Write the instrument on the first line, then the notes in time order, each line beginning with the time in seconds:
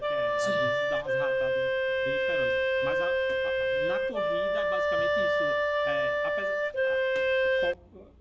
clarinet
0.00 D5
1.04 C5
4.13 D5
6.73 C5